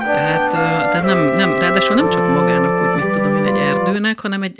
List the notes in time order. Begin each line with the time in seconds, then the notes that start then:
0.00 B3 D4 D5 G5
0.54 F5
1.01 C4 G4 C5 E5
1.97 F3 A4 D5
2.99 G3 G4 B4
3.45 F4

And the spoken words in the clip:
Tehát, tehát nem, nem, ráadásul nem csak magának, úgy mit tudom én, egy erdőnek, hanem egy,